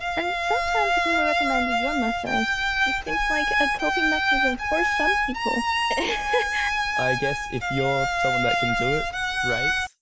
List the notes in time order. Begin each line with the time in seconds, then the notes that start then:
0.00 F5
2.25 G5
3.06 G#5
3.79 G5
4.58 G#5
5.34 A#5
6.08 G#5
7.60 F5
9.12 F#5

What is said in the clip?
And sometimes people recommend your method. This seems like a coping mechanism for some people. I guess if you're someone that can do it, great.